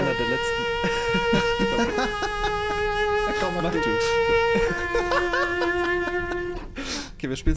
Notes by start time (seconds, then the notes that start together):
0.00 A#4
1.89 G#4
3.75 A#4
4.67 F4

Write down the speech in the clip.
einer der letzten. Komm, Komm, mach mach du. du. Komm. Okay, wir spielen